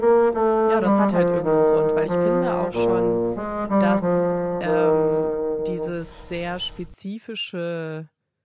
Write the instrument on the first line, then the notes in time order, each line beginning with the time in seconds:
bassoon
0.00 A#3
0.33 A3
0.83 G3
1.11 F3
1.43 D#3
2.07 F3
2.72 A#2
3.35 G#3
3.68 G3
4.00 F3
4.63 D#3